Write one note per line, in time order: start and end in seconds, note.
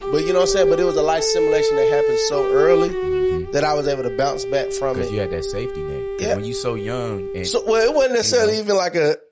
0.01 1.15 G4
1.15 2.31 A4
2.31 2.88 G4
2.90 3.43 F#4
3.43 8.05 G4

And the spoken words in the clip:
But you know what I'm saying? But it was a life simulation that happened so early mm-hmm. that I was able to bounce back from it. Because it. you had that safety net. Yeah. when you so young and So well, it wasn't necessarily even like a